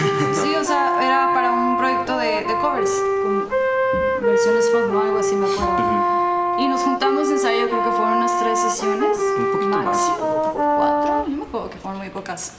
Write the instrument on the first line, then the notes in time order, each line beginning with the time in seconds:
trombone
0.00 G4
0.66 F4
2.07 D#4
2.43 F4
2.76 G4
3.50 C5
4.21 A#4
4.89 G4
5.59 F4
7.00 G4
7.70 F4
8.81 G4
8.99 G#4
9.17 G4
9.84 F4
10.19 D#4
10.56 D4